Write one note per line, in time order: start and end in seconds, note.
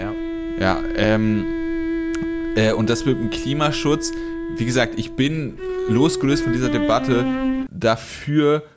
0.00 5.56 E4
5.58 6.28 F#4
6.29 6.62 E4
6.62 6.96 D4
6.97 7.66 C4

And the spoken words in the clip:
ja. Ja, ähm, äh, und das mit dem Klimaschutz, wie gesagt, ich bin losgelöst von dieser Debatte dafür,